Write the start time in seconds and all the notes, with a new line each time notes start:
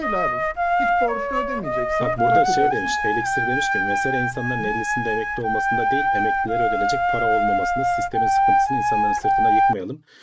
0.00 D#5
0.55 F5
1.07 C#5
1.62 D#5
2.17 F5
2.43 F#5
2.70 G#5
3.24 G5
4.33 G#5
5.42 G5
6.47 F5
8.13 G5
8.65 G#5
9.22 G5